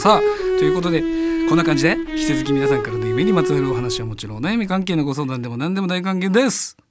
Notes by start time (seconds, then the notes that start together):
0.00 G#4
0.39 F#4
0.83 E4
2.07 D#4
2.45 G#4
2.87 F#4